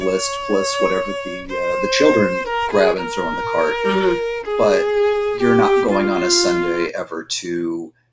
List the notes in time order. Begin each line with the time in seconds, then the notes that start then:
0.00 C#5
1.49 C5
2.45 A#4
2.71 G#4
2.96 A#4
4.45 G#4
5.39 G4
5.89 F4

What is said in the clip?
list, plus whatever the uh, the children grab and throw in the cart. Mm-hmm. But you're not going on a Sunday ever to